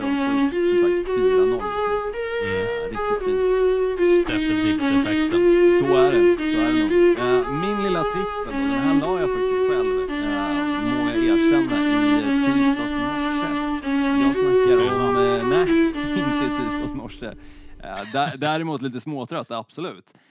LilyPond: \new Staff \with { instrumentName = "viola" } { \time 4/4 \tempo 4 = 113 cis'4 f'4 fis'4 gis'4 | ais'4. gis'8 fis'4. f'8 | dis'4 cis'8 dis'8 f'4 fis'8 f'8 | dis'4 f'8 fis'8 gis'2 |
cis'4 fis'2 d'4~ | d'4 e'4 d'4 cis'4 | d'2 cis'4 fis'4 | g'4 fis'8 e'8 d'2 | }